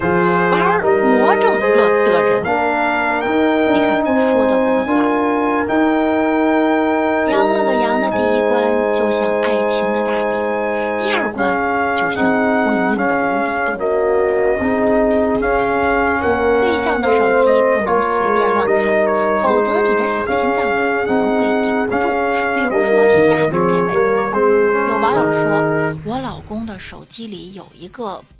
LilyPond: <<
  \new Staff \with { instrumentName = "trumpet" } { \time 4/4 \tempo 4 = 74 c''4 dis''2 f''4 | g''4 gis''2 g''4~ | g''4 ais''4 gis''2~ | gis''2 f''4 fis''4 |
f''4 dis''2 f''4 | fis''4 f''8 dis''8 cis''4 dis''8 cis''8 | c''4 f''4 fis''4 f''4 | dis''4 cis''4 c''4 ais'4 | }
  \new Staff \with { instrumentName = "horn" } { \time 4/4 gis'4 ais'4 c''4 ais'4~ | ais'4 c''4 ais'2~ | ais'2 c''2~ | c''2 gis'2~ |
gis'4 fis'4 gis'2 | ais'4 c''4 ais'2 | gis'1 | ais'4 gis'8 ais'8 gis'2 | }
  \new Staff \with { instrumentName = "trombone" } { \time 4/4 f'4 dis'4 gis'4 d'4 | dis'2 f'4 dis'4~ | dis'1~ | dis'2 cis'4 dis'4 |
cis'4 ais4 dis'4 cis'4~ | cis'4 c'4 f'4 dis'4~ | dis'4 cis'4 dis'4 cis'4 | ais4 c'8 ais8 c'8 cis'8 dis'4 | }
  \new Staff \with { instrumentName = "tuba" } { \time 4/4 f4 g4 gis4 ais4 | dis'8 d'8 c'4 d'4 dis'4~ | dis'4 g4 gis2~ | gis2 cis'4 c'4 |
cis'2 c'4 cis'4 | ais4 a4 ais8 gis8 g4 | gis4 cis'4 c'4 cis'4 | g8 dis8 f8 g8 gis4 dis4 | }
>>